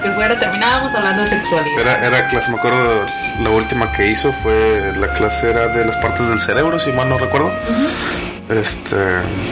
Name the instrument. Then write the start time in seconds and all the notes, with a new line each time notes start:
trumpet
0.00 F5
0.35 F#5
0.73 G#5
1.43 A#5
1.81 G#5
2.17 G5
2.55 F5
2.88 G5
5.06 F5
6.51 D#5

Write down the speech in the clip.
que fuera, terminábamos hablando de sexualidad. Era, era clase, me acuerdo, la última que hizo fue la clase era de las partes del cerebro, si mal no recuerdo. Este,